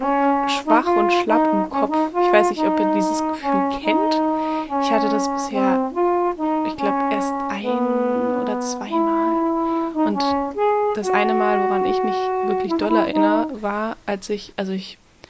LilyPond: \new Staff \with { instrumentName = "saxophone" } { \time 4/4 \tempo 4 = 142 cis'4. dis'8 f'4 dis'4 | cis'8 dis'8 f'4 dis'2 | cis'4 dis'2 cis'4~ | cis'4 c'4 f'4 dis'4 |
cis'2 b2~ | b4 e'2~ e'8 dis'8 | cis'4 gis'4 fis'2~ | fis'2 e'16 dis'16 e'8 dis'4 | }